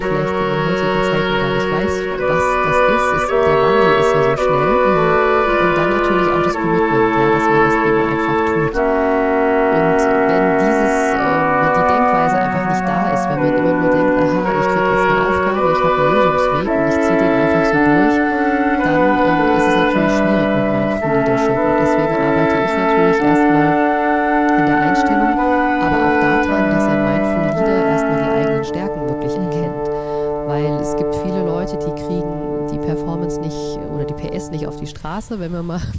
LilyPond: <<
  \new Staff \with { instrumentName = "flute" } { \time 4/4 \tempo 4 = 55 cis''2 d''4 e''4 | d''2 cis''2 | e''2~ e''16 d''4 cis''8.~ | cis''16 b'4 cis''4 d''4 e''8.~ |
e''16 fis''2 e''4.~ e''16~ | e''4~ e''16 fis''2~ fis''8.~ | fis''16 e''2 fis''4.~ fis''16~ | fis''1 | }
  \new Staff \with { instrumentName = "oboe" } { \time 4/4 ais'2 b'4 cis''4 | b'2 a'2 | fis'1~ | fis'4~ fis'16 ais'4 b'4 a'8.~ |
a'4~ a'16 b'2 a'8.~ | a'2.~ a'16 b'8.~ | b'4~ b'16 a'2~ a'8.~ | a'1 | }
  \new Staff \with { instrumentName = "clarinet" } { \time 4/4 fis'2. g'4 | fis'4 f'4 e'2 | cis'2~ cis'8. b4 ais16~ | ais16 d'4 fis'2 e'8.~ |
e'16 d'2. cis'8 d'16~ | d'16 e'8 cis'8 d'2~ d'8.~ | d'4~ d'16 cis'4 d'4.~ d'16~ | d'1 | }
  \new Staff \with { instrumentName = "bassoon" } { \time 4/4 fis2 b4 ais4 | b8 a8 gis4 a2 | ais2~ ais16 b4 fis8.~ | fis16 b,4 fis4 b4 cis'8.~ |
cis'16 d'8 cis'8 b8 a8 g4 a8 b16~ | b16 cis'8 a8 d'4. cis'8 b8 a16~ | a16 g4 a4 d4.~ d16~ | d1 | }
>>